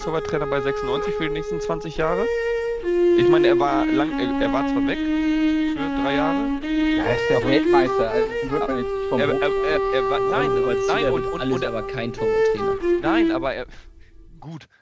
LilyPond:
\new Staff \with { instrumentName = "viola" } { \time 4/4 \tempo 4 = 143 gis'1~ | gis'8. ais'2 f'4~ f'16~ | f'8. dis'4 cis'2 dis'16~ | dis'4.~ dis'16 cis'2 dis'16~ |
dis'8. ais'4 dis'8 f'8 g'8 a'8 ais'16~ | ais'16 gis'8 g'2.~ g'16~ | g'1~ | g'4 a'4 g'8 f'8 e'4 | }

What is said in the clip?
Torwarttrainer bei 96 für die nächsten 20 Jahre? Ich meine, er war lang, er, er war zwar weg für drei Jahre. ja, er ist der Aber- Weltmeister, also den wird man jetzt nicht vom Er, Hof er, er, er war, Ron nein, Robert und, nein, Zieler und, und, alles und, aber kein Torwarttrainer. Nein, aber er, gut,